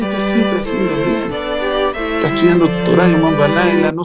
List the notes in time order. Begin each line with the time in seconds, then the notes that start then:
0.00 G3 G4 B4 D5
0.64 A3 E4 A4 C5
1.29 B3 D4 D5
1.61 G4
1.93 A3 E4 C5 E5
2.30 G3
2.59 F3 A4 D5
3.25 G3 G4 B4
3.60 F4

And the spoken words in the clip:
está siempre haciendo el bien. Está estudiando Torah y Oman Balaila, no